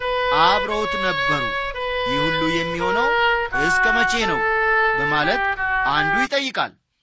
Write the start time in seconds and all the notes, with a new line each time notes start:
0.00 B4
0.69 C#5
1.73 B4
2.79 A#4
3.51 F#4
4.20 A4
5.21 G4
5.56 F#4
5.94 G4